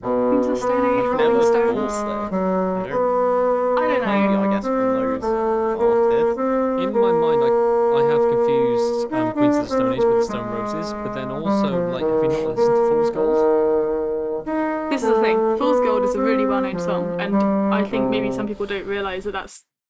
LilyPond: \new Staff \with { instrumentName = "bassoon" } { \time 4/4 \tempo 4 = 104 b,4 b4 ais4 gis4 | fis4 b2 g4 | c'4 a4 ais4 c'4 | ais2.~ ais8. dis'16~ |
dis'16 d'8 c'8 ais8 gis2 g16~ | g16 f8 dis4 ais4 dis4~ dis16~ | dis4 dis'4 a4 b4 | c'4 f4 g4 c4 | }